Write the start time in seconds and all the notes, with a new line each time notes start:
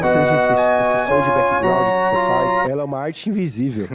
0.00 B3 F#4 D#5 F#5
0.57 G#5
1.06 C#4 F4 C#5
1.62 F#3 F#4 A#5
2.14 F4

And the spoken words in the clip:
que seja esse, esse som de background que você faz, ela é uma arte invisível.